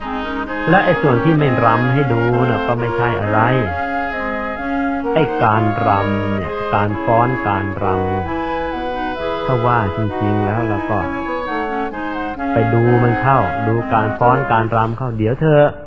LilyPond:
<<
  \new Staff \with { instrumentName = "flute" } { \time 4/4 \tempo 4 = 131 gis'8 ais'8 c''4 cis''4 dis''4 | f''2 cis''4 dis''4 | f''4 dis''4 f''4 fis''4 | f''4 dis''2 cis''4~ |
cis''4 fis''4 gis''4 fis''4 | e''2 fis''4 gis''4~ | gis''4 fis''4 gis''8 fis''8 f''4 | fis''4 f''4 dis''4 cis''4 | }
  \new Staff \with { instrumentName = "oboe" } { \time 4/4 dis'4 gis'4. g'8 gis'4~ | gis'8 ais'8 c''4 ais'4 gis'4~ | gis'2. ais'8 c''8 | cis''2 c''4 gis'4~ |
gis'4 b'2.~ | b'1 | cis''2 c''4 gis'4~ | gis'2~ gis'8 fis'8 f'4 | }
  \new Staff \with { instrumentName = "clarinet" } { \time 4/4 c'8 cis'8 dis'4 cis'4 c'8 dis'8 | cis'4 c'4 f'4 dis'4 | cis'4 gis4 cis'4. dis'8 | f'8 cis'8 ais'4 gis'4 e'4~ |
e'4 fis'4 e'4. dis'8 | gis'2 fis'4 e'4~ | e'4 dis'8 cis'8 dis'4 cis'4 | dis'4 cis'4 c'4 cis'8 f'8 | }
  \new Staff \with { instrumentName = "bassoon" } { \time 4/4 gis2 ais4 c'4 | cis'4 a4 ais4 c'4 | cis'4 c'4 cis'4 ais4 | gis4 g4 gis4 cis4~ |
cis4 dis4 e4 b,4 | e4 e'4 dis'4 e'8 dis'8 | cis'8 b8 a4 gis4 cis'4 | c'4 cis'4 gis4 ais8 gis8 | }
>>